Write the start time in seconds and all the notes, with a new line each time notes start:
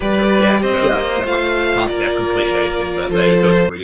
0.00 G3 G4 B4 D5
0.61 C4 C5 D#5
0.92 A#3
1.24 A3 F4 F5
1.86 A#3 A#4 D5
3.08 F3 A4 C5